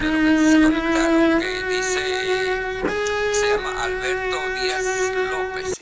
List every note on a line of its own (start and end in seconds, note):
0.00 0.71 D#4
0.71 1.40 E4
1.40 2.83 F#4
2.87 3.57 G#4
3.57 5.71 F#4